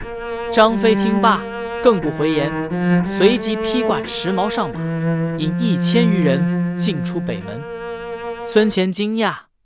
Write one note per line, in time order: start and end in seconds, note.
0.02 0.68 A#3
0.68 1.35 G3
1.35 2.02 A#3
2.05 2.70 D#3
2.70 3.04 F3
3.04 3.36 G3
3.36 4.03 A3
4.06 4.73 A#3
4.75 5.40 E3
5.40 7.41 F3
7.41 8.75 A#3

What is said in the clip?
张飞听罢，更不回言，随即披挂持矛上马，引一千余人进出北门。孙乾惊讶，